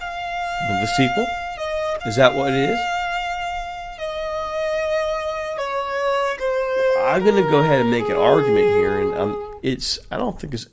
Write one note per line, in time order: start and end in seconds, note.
0.00 1.57 F5
1.57 1.97 D#5
2.00 3.98 F5
3.98 5.57 D#5
5.57 6.37 C#5
6.39 7.19 C5
7.19 7.98 A#4
7.98 9.58 G#4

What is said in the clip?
The sequel? Is that what it is? I'm going to go ahead and make an argument here, and um, it's I don't think there's